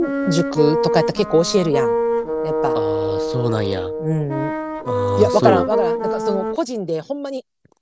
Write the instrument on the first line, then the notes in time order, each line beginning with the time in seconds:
bassoon
0.00 C#4
0.54 A#3
1.15 G#3
1.71 A#3
2.24 D#3
4.28 D#4
4.84 B3
5.41 C4
5.69 A#3
5.98 A3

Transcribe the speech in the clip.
塾とかやったら結構教えるやん。やっぱ。ああ、そうなんや。うん。ああ、いや、わからん、わからん。なんかその個人でほんまに